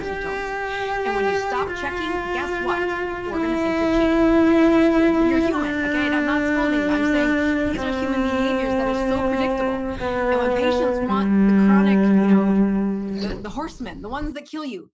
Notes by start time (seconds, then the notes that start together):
0.00 G4
1.67 F4
3.33 E4
5.52 D4
7.76 C4
9.99 B3
11.07 G3